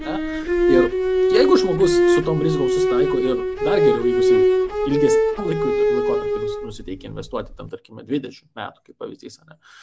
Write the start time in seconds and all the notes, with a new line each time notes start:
0.00 D#4
0.46 F4
0.90 F#4
1.81 F4
2.23 F#4
3.57 G#4
4.00 F#4
4.70 G#4
4.91 A4
5.36 G#4